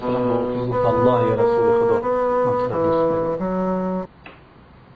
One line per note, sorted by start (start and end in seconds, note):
0.00 0.66 B2
0.70 1.36 B3
1.36 2.01 A#3
2.01 2.68 B3
2.70 3.38 E3
3.39 4.05 F#3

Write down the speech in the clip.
وسلم با او که گفت الله یا رسول خدا من تو دوست میدارم